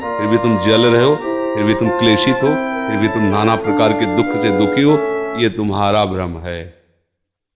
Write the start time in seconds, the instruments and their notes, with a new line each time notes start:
0.00 tuba A#3, trombone F4, horn D5, trumpet A#5
1.20 tuba E4, trombone G4, horn C5
1.82 trombone F4, tuba F4, trumpet A5
2.40 tuba C4, trombone E4, trumpet G5
2.72 horn A#4
3.03 tuba C#4, horn A4, trumpet A5
3.31 trumpet G5
3.63 tuba D4, trombone D4, trumpet F5
4.24 trombone B3, horn G#4
4.83 tuba A3, trombone C#4, horn A4, trumpet E5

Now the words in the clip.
फिर भी तुम जल रहे हो, फिर भी तुम क्लेशित हो, फिर भी तुम नाना प्रकार के दुख से दुखी हो, ये तुम्हारा भ्रम है।